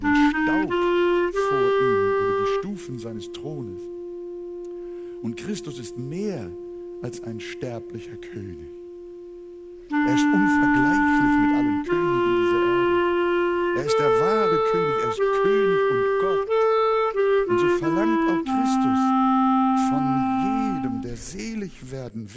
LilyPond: \new Staff \with { instrumentName = "clarinet" } { \time 4/4 \tempo 4 = 91 d'8 dis'8 f'4 g'2 | f'1~ | f'1~ | f'2. d'4~ |
d'2 f'2~ | f'4 a'2 g'4~ | g'4 a'4 g'8 f'8 e'4 | c'1 | }